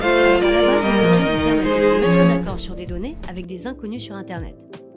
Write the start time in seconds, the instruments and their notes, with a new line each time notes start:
0.00 cello A3, viola F4, violin C5 F5
0.40 cello A#3, violin A#4 D5
0.62 cello G#3
0.80 cello G3, viola A#3, violin D#5
1.03 cello F3
1.23 cello D#3, viola D#4
1.62 cello G#3, violin G#4 C5
2.01 cello F3, viola C#4, violin C#5